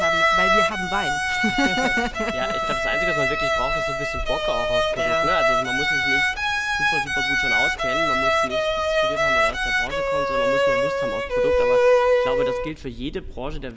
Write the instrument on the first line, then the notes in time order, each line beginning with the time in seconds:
violin
0.00 E5
0.71 F#5
2.14 E5
4.25 D#5
4.96 E5
5.64 F#5
6.36 G#5
7.06 F#5
7.78 E5
8.49 D#5
9.16 E5
9.54 F#5
9.90 C#5
11.29 B4